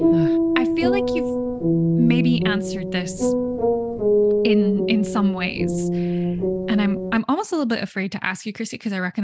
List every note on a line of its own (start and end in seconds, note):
0.00 0.80 E4
0.81 1.60 B3
1.60 2.40 E3
2.40 3.20 F#3
3.20 3.58 B3
3.58 3.98 A#3
3.98 4.76 G#3
4.76 5.56 F#3
5.58 6.38 F3
6.40 7.18 F#3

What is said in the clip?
I feel like you've maybe answered this in in some ways. And I'm I'm almost a little bit afraid to ask you, Christy, because I reckon